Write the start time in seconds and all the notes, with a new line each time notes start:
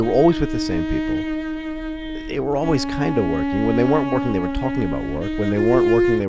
0.00 D#4
2.61 C#4
5.21 D#4
5.56 F4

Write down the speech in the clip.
were always with the same people. They were always kind of working. When they weren't working, they were talking about work. When they weren't working, they